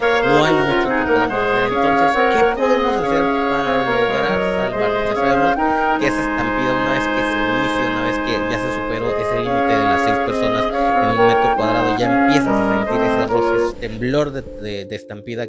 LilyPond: <<
  \new Staff \with { instrumentName = "flute" } { \time 4/4 \tempo 4 = 140 f''4 fis''2. | f''4 fis''4 gis''8 fis''8 f''4~ | f''2 dis''2 | f''4 g''4 gis''2~ |
gis''1~ | gis''4 dis''4 f''2 | dis''4 f''4 g''4 gis''8 fis''8 | f''4 dis''2 cis''4 | }
  \new Staff \with { instrumentName = "oboe" } { \time 4/4 cis''8 c''8 ais'4 gis'8 ais'8 c''4 | cis''2 dis''4 cis''4~ | cis''2. c''4 | cis''8 c''8 ais'4 c''2~ |
c''1~ | c''2 cis''2 | dis''4 cis''2 c''4 | gis'4 ais'4 c''4 ais'4 | }
  \new Staff \with { instrumentName = "clarinet" } { \time 4/4 ais'8 gis'8 fis'8 f'8 dis'4 gis'4~ | gis'4 ais'4 gis'2~ | gis'4 ais'2 gis'4~ | gis'4 dis'2.~ |
dis'1~ | dis'4 gis'2.~ | gis'2 ais'4 dis'4 | cis'2 c'4 f'4 | }
  \new Staff \with { instrumentName = "bassoon" } { \time 4/4 ais4 dis'8 cis'8 c'8 ais8 gis4 | cis'4 c'8 ais8 c'4 cis'4~ | cis'8 c'8 ais8 gis8 fis4 gis4 | cis'4 dis'4 gis2~ |
gis1~ | gis2 cis'2 | c'4 cis'8 c'8 ais4 gis4 | cis'4 g4 a4 ais4 | }
>>